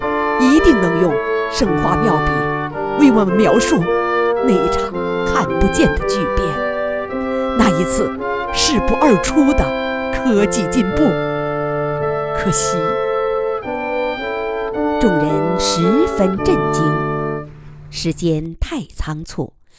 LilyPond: <<
  \new Staff \with { instrumentName = "oboe" } { \time 4/4 \tempo 4 = 110 d''2 cis''4 d''4~ | d''4 ais'4 c''4 d''4 | e''4 f''4 g''4 d''4~ | d''4 e''2 f''8 g''8 |
gis''4 g''2 f''4~ | f''2 e''2~ | e''4 g''2 fis''4 | e''2 d''2 | }
  \new Staff \with { instrumentName = "horn" } { \time 4/4 a'4 ais'4 a'2~ | a'4 g'4 f'2 | g'4 a'4 g'8 a'8 b'4 | d''4 c''2 gis'8 ais'8 |
c''1 | d''2. c''4~ | c''4 b'4 a'2 | b'4 a'8 g'8 fis'2 | }
  \new Staff \with { instrumentName = "trombone" } { \time 4/4 f'4 e'2 fis'4~ | fis'4 d'4 c'4 ais4~ | ais4 c'2 g'4~ | g'2. f'4~ |
f'4 e'2 a'4~ | a'1~ | a'4 d'4 e'4 d'4~ | d'4 cis'4 a2 | }
  \new Staff \with { instrumentName = "tuba" } { \time 4/4 d'4 g4 a4 d4~ | d4 g4 a4 ais4 | g4 f4 e8 f8 g4 | b4 c'2 cis'4 |
c'8 ais8 c'2 f4 | d2 a2~ | a4 b4 cis'4 d'4 | g4 a4 d2 | }
>>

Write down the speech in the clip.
一定能用生花妙笔为我们描述那一场看不见的巨变，那一次事不二出的科技进步。可惜，众人十分震惊。时间太仓促，